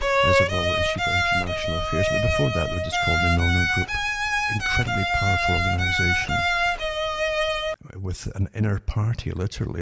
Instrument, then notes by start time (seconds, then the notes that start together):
violin
0.01 C#5
0.48 D#5
0.97 F5
1.46 D#5
2.91 F5
3.38 F#5
3.88 G#5
4.59 F#5
4.87 F5
5.78 F#5
6.28 F5
6.79 D#5